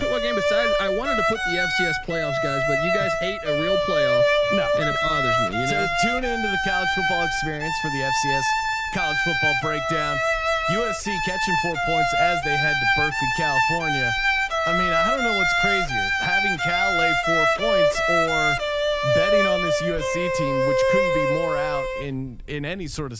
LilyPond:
\new Staff \with { instrumentName = "violin" } { \time 4/4 \tempo 4 = 87 d''4. e''8 fis''4 e''4~ | e''4 d''2 e''4 | f''4 g''2 a''4~ | a''4 g''4 e''2 |
a''4 f''4 g''4 a''4 | g''4 e''4 f''4 g''4 | f''4 e''8 d''8 e''8 f''8 d''4~ | d''4 c''2. | }